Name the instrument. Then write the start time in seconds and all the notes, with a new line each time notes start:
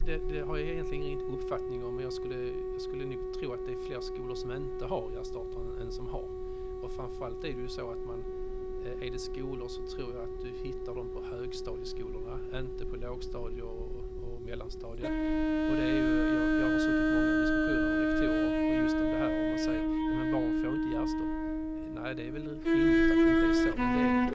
viola
0.00 F#4
15.03 D#4
22.64 E4
23.76 B3